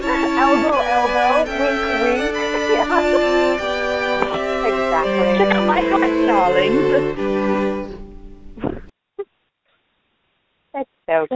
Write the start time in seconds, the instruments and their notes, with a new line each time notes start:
0.00 cello C#4, viola E4, violin C#5 A5
0.72 cello B3, viola B4, violin D5 G#5
1.44 cello C#4, viola A4, violin E5 G5
2.14 cello D4, violin D5 F#5
2.33 violin B5
2.88 viola F4, violin A5
3.22 cello C4
3.58 cello B3, viola G4, violin G5
4.29 cello C4, violin E5
4.66 violin C5
5.03 cello G3, violin D5
5.38 violin B4
5.58 viola F4
5.73 cello A3, viola E4, violin C5
6.42 cello D3, viola F#4, violin A4
7.15 cello G3, viola D4, violin G4 B4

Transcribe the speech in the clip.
Elbow, elbow, wink, wink. Yeah. Exactly. Check out my hat, darlings. That's so good.